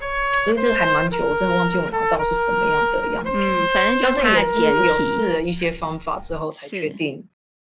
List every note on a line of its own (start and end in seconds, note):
0.00 0.54 C#5
0.56 1.10 C5
1.11 1.92 A#4
1.92 2.17 A4
2.17 3.24 A#4
3.24 4.32 C5
4.34 5.42 A#4